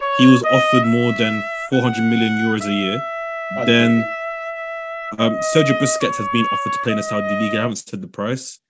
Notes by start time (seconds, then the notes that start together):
0.00 C#5
0.43 D#5
0.83 E5
1.71 F#5
2.59 E5
5.17 D#5
6.00 C#5
6.88 D#5